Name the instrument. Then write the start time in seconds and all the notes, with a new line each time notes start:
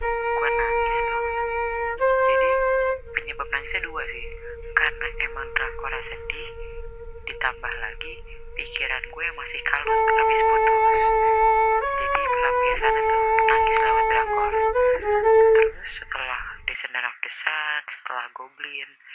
flute
0.01 A#4
1.99 C5
2.97 A#4
9.85 A4
11.81 C#5
12.26 B4
12.80 A4
14.25 G#4
14.51 A4
14.73 B4
15.02 G#4
15.22 A4